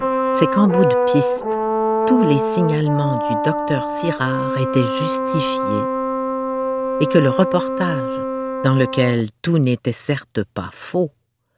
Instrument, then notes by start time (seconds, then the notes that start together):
trombone
0.00 C4
0.70 B3
1.43 A3
2.83 D4
4.22 C4